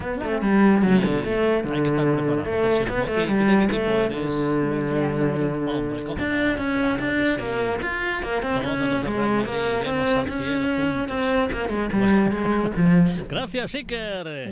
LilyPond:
\new Staff \with { instrumentName = "cello" } { \time 4/4 \tempo 4 = 146 b8 a8 g4 fis8 d8 a4 | d2 a4 b8 a8 | g4 a4 d2~ | d2. d'4 |
cis'4 d'4 ais4 f'4 | ais8 c'8 cis'4 gis4 ais4 | c'4 cis'2 c'4 | ais8 gis8 g4 gis4 f4 | }